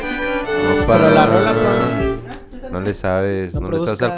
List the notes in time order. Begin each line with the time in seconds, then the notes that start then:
0.00 B3 D4 B4 G5
0.24 C#4
0.44 D4 A4 F#5
0.87 G3 B4 G5
1.31 A3 A4 F#5
1.55 E5
1.75 C#4
1.97 G4